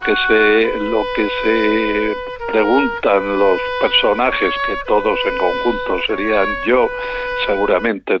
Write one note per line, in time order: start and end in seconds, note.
0.00 0.61 F#4
0.62 2.39 B4
2.39 3.00 A#4
3.03 4.23 B4
4.23 4.84 C#5
4.85 6.07 B4
6.08 6.69 C#5
6.69 7.89 B4